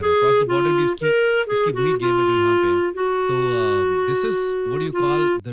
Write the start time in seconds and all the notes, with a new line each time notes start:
0.01 G#4
0.46 F4
1.00 A#4
1.46 G#4
1.73 F#4
1.99 F4
2.93 F#4
4.91 F4